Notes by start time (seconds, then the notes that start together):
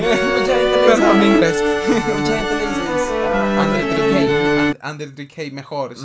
0.00 A#3 F#4 C#5 F#5
0.47 B3 B4 D5
0.95 C#4 E4 A4 E5
1.42 D4 F#5
1.90 D3
2.42 D4
2.63 C#4
2.85 B3 B4
3.07 A3
3.32 G3 E5
3.79 A3 C#4 A4
4.26 D3 D4 F#5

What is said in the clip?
mucha gente le dice. Perdón, mi inglés. Mucha gente le dice es, Andre 3K. 3000, And- Andre 3K, mejor, sí.